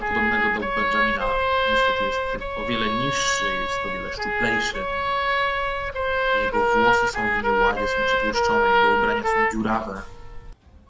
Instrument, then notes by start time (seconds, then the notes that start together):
oboe
0.00 G#4
0.61 C#5
1.19 C5
2.40 C#5
4.17 G#4
4.73 C#5
5.94 C5
6.52 A#4
7.13 G#4
7.43 A#4
7.76 C5
8.33 A#4
9.23 A4